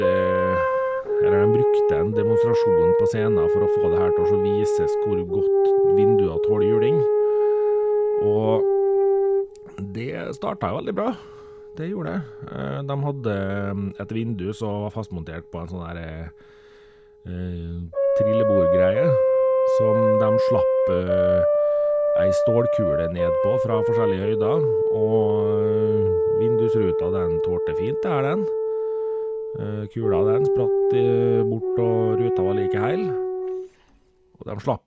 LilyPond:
\new Staff \with { instrumentName = "horn" } { \time 4/4 \tempo 4 = 57 c''4 gis'4 ais'4 gis'4~ | gis'4 g'4 gis'2 | g'4 gis'2.~ | gis'1~ |
gis'4 cis''4 c''2 | d''2 c''8 ais'8 a'4~ | a'1~ | a'8 g'4. fis'2 | }